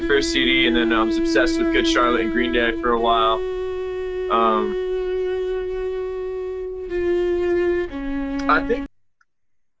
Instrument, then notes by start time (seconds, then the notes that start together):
viola
0.00 E4
2.97 F#4
6.89 F4
7.90 C#4